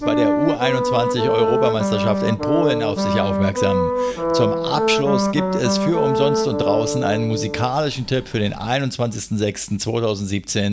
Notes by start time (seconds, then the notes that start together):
0.00 D4
0.58 B3
1.16 A3
1.77 G3
2.37 D3
2.95 G3
3.52 B3
4.16 E3
4.74 A3
5.04 G3
5.34 F#3
5.62 G3
5.92 A3
6.48 D3